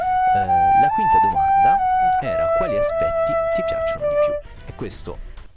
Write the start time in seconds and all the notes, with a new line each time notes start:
0.00 F#5
0.46 G5
0.88 A5
1.34 G5
1.77 F#5
2.23 E5
2.67 D5
2.88 E5
3.99 D5